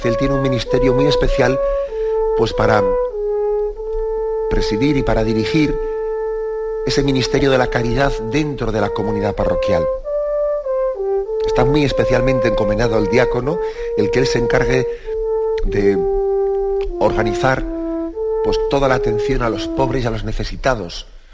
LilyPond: \new Staff \with { instrumentName = "horn" } { \time 4/4 \tempo 4 = 96 cis''4 b'4 cis''4 a'4 | b'4 gis'4 a'2~ | a'1~ | a'2 ais'4 c''4 |
d''4 c''8 g'8 a'4 c''4~ | c''8 ais'4 a'8 ais'2 | a'4 g'2 f'4 | e'4 a'4 gis'4 e'4 | }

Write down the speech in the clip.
Él tiene un ministerio muy especial pues para presidir y para dirigir ese ministerio de la caridad dentro de la comunidad parroquial. Está muy especialmente encomendado al diácono el que él se encargue de organizar pues toda la atención a los pobres y a los necesitados